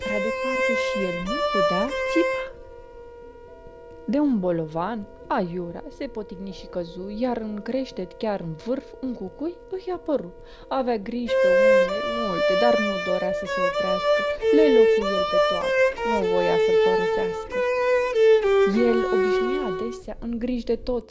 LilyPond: \new Staff \with { instrumentName = "violin" } { \time 4/4 \tempo 4 = 96 c''2 d''4 c''4 | ais'1~ | ais'1~ | ais'1~ |
ais'2 c''4 d''4~ | d''4. cis''8 d''4 a'4 | d''4 c''8 ais'8 a'2 | b'4 a'8 g'8 fis'2 | }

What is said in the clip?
prea departe și el nu putea țipa. De un bolovan, aiura se potigni și căzu, iar în creștet, chiar în vârf, un cucui îi apăru. Avea griji pe umeri multe, dar nu dorea să se oprească. Le locu el pe toate, nu voia să-l părăsească. El obișnuia adesea în griji de tot